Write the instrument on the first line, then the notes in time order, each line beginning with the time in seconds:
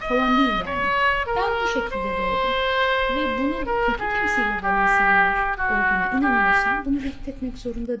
oboe
0.00 D#5
0.65 C#5
1.26 A#4
1.91 C5
3.65 A#4
3.98 G#4
4.62 G4
5.57 F#4
6.21 G4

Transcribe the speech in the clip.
falan değil yani. Ben bu şekilde doğdum. Ve bunu kötü temsil eden insanlar olduğuna inanıyorsam bunu reddetmek zorunda